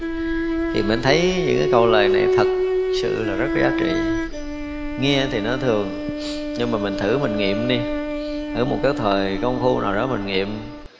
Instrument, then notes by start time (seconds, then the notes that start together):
viola
0.00 E4
1.05 F#4
3.21 E4
4.31 D4